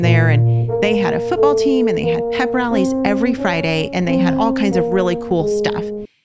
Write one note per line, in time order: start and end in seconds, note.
0.01 0.67 A#2
0.67 1.35 A#3
1.35 2.02 A3
2.02 2.69 A#3
2.71 3.37 C4
3.37 4.04 C#4
4.06 4.71 C4
4.71 5.38 A#3
5.38 6.06 G#3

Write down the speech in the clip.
there, and they had a football team and they had pep rallies every Friday and they had all kinds of really cool stuff.